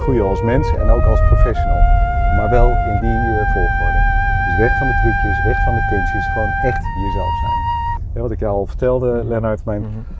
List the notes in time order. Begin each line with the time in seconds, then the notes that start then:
0.00 A#4
0.76 D#5
1.53 F5
3.01 G5
6.83 A#5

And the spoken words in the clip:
groeien als mens en ook als professional. Maar wel in die eh, volgorde. Dus weg van de trucjes, weg van de kunstjes, gewoon echt jezelf zijn. Ja, wat ik jou al vertelde, Lennart, mijn Mhm.